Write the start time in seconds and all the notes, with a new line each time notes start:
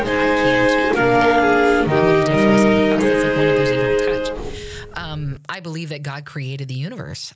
0.00 G#3 D#4 C5
0.06 G#5
0.93 A#3 D4 A#4 F5
1.41 G#4
1.86 D#3 D#4 G4 D#5
2.30 G3 A#4
3.00 G#3 G#4 C5